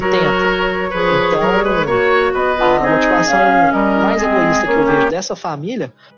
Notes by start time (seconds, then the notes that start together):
0.00 F#3 F#4 A#4 C#5
0.90 F3 G#4 B4
1.40 F#3 A#4
1.63 G#3 B4
1.85 A#3 F#4 C#5
2.33 B3 B4 D#5
2.57 F4
2.78 C4 D#4 G#4
3.26 C#4 F5
3.71 G3 A#4 D#5
4.17 G#3 C4 G#4
4.64 A#3 C#4 C#5
4.86 G4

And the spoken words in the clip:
tenta. Então, a motivação mais egoísta que eu vejo dessa família